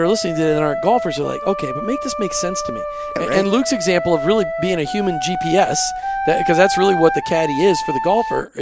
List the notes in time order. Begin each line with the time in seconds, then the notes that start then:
0.00 E5
1.21 D5
3.58 E5
4.82 F#5
6.01 G5
7.21 A5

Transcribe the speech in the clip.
are listening to it that aren't golfers, are like, okay, but make this make sense to me. And- right. And Luke's example of really being a human GPS, that because that's really what the caddy is for the golfer.